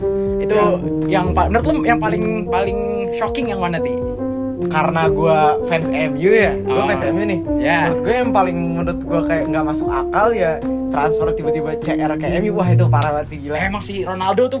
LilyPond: \new Staff \with { instrumentName = "tuba" } { \time 4/4 \tempo 4 = 147 g4. f8 dis4 dis,4 | dis4 f4 ais2~ | ais4~ ais16 b4 c'4 f8.~ | f16 g4 a8 b8 c'4 g8.~ |
g16 g'8 f'8 e'4 d'4 b8.~ | b16 c'2 d'8. dis'4 | f'4 ais4 c'4 a4 | ais4 dis4 f4 ais,4 | }